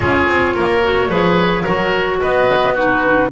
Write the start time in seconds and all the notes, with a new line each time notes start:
0.00 C#4 F4 G#4 C#5
0.27 C4
0.55 A#3 A#4
0.82 F#4
1.09 F3 G#4 B4
1.62 F#3 F#4 A#4
2.20 B3 B4 D#5
2.74 D#4 F#4 B4